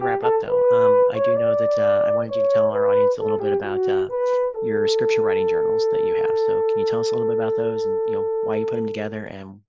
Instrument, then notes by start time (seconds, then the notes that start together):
horn
0.00 G4
0.22 A4
0.48 B4
1.13 C#5
1.36 D5
2.28 C#5
2.72 B4
3.18 A4
3.39 G4
3.63 F#4
4.09 B4
4.54 A4